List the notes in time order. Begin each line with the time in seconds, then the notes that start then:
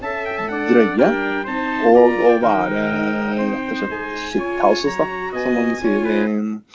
0.00 C#4 A4 E5 A5
0.25 G5
0.37 A5
0.48 D4 D5 F#5
0.96 G3 D4 A#4 G5
1.43 C4 D#4 C5 A5
1.91 A#3 F4 D5 A#5
2.28 G5
2.41 D#3 D#4 A#4
2.90 D#4
3.37 C4 C5
3.89 G#3 G#5
4.34 C#4 F4 C#5
4.82 F#3 F#4 A#5
5.31 B3 D#5 G#5
5.82 C#4 F4 C#5
6.04 B4